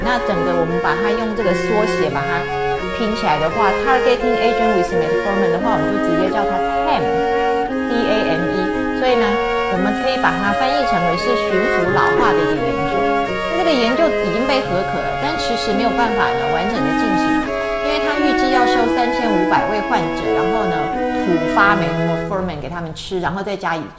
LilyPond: <<
  \new Staff \with { instrumentName = "flute" } { \time 4/4 \tempo 4 = 86 cis''2. f''8 fis''8 | dis''2 f''4 cis''4 | dis''4 f''4 fis''4 gis''4~ | gis''4 fis''2 f''4 |
dis''4 cis''4 f''16 fis''16 f''8 dis''4~ | dis''4 f''2 fis''4 | gis''4 e''4 fis''4 gis''4~ | gis''4 fis''4. e''4. | }
  \new Staff \with { instrumentName = "viola" } { \time 4/4 gis'4 ais'4 c''4 cis''4~ | cis''4 c''8 ais'8 c''4 ais'4 | gis'2 ais'4 gis'4~ | gis'4 cis''4 dis''4. cis''8~ |
cis''8 c''8 gis'4 cis''2 | c''4 cis''2. | dis''4 cis''4. b'4. | cis''2 b'2 | }
  \new Staff \with { instrumentName = "cello" } { \time 4/4 f'2 fis'4 gis'4 | ais'4 gis'4 f'2 | dis'4 cis'2 dis'4~ | dis'4 ais'4 gis'2~ |
gis'8 fis'8 f'8 dis'8 cis'4 ais'4 | gis'2. ais'4 | dis'4 gis'4 fis'4 e'4~ | e'2 dis'4 gis'4 | }
  \new Staff \with { instrumentName = "tuba" } { \time 4/4 cis'8 c'8 ais4 f4 cis4 | fis4 gis4 a4 ais4 | c'4 cis'4 ais4 c'4 | cis'8 c'8 ais4 c'4 cis'4 |
gis4 cis4 ais8 gis8 fis4 | gis4 cis4 cis'8 c'8 ais4 | c'4 cis'4 dis'4 e'8 dis'8 | cis'8 b8 a4 b4 e4 | }
>>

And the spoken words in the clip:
那整个我们把它用这个缩写把它 拼起来的话，Targeting Agent with Metformin 的话，我们就直接叫它 TAM，T A M E。所以呢。我们可以把它翻译成为是驯服老化的一个研究。那这个研究已经被合可了，但迟迟没有办法呢完整的进行啊，因为他预计要收三千五百位患者，然后呢 普发 metformin 给他们吃，然后再加以